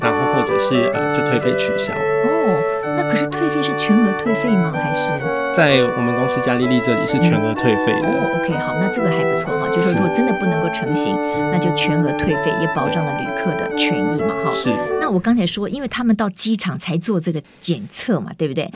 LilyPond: <<
  \new Staff \with { instrumentName = "trumpet" } { \time 4/4 \tempo 4 = 127 d''4. e''8 fis''4 e''4~ | e''2 fis''4 d''4~ | d''4 e''8 fis''8 g''4 fis''4 | d''2 e''4 fis''8 g''8 |
a''4 g''4 fis''4 e''4 | fis''4 g''2 fis''4~ | fis''4. g''8 a''4 g''4~ | g''4 fis''4 e''4 d''4 | }
  \new Staff \with { instrumentName = "horn" } { \time 4/4 a'4 b'8 cis''8 d''2 | cis''2 d''4 a'4~ | a'2 b'4 cis''4 | b'2 a'2 |
b'2~ b'8 a'8 g'4 | a'4 g'4 a'2~ | a'2. b'4 | a'2~ a'8 g'8 fis'4 | }
  \new Staff \with { instrumentName = "trombone" } { \time 4/4 fis'4 g'4 a'4 b'4 | a'2. fis'4~ | fis'4 e'4 d'4 cis'4 | fis'2 e'4 d'8 e'8 |
fis'4 e'4 dis'4 b4 | c'4 d'4 a4 d'4~ | d'2 e'4 d'4 | e'4 d'4 cis'4 d'8 fis'8 | }
  \new Staff \with { instrumentName = "tuba" } { \time 4/4 d'4 g4 d4 g4 | a2 d2~ | d4 cis'4 b4 ais4 | b2 cis'4 d'4 |
dis'4 e'4 b4 e4 | a4 b4 cis'4 d'4 | d4 d'4 cis'4 b4 | cis'4 d'4 a4 b8 a8 | }
>>